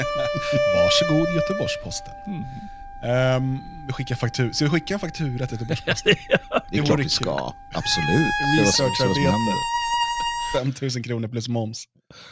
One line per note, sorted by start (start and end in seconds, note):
0.00 1.83 D5
1.83 7.83 G5
7.83 8.74 G#5
8.74 10.58 A#5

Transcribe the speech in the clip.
Varsågod Göteborgs-Posten. Mm. Ehm, vi skickar faktur, ska vi skicka en faktura till Göteborgs-Posten? Det är Det klart vi ska. Absolut. Researcharbete. 5000 kronor plus moms.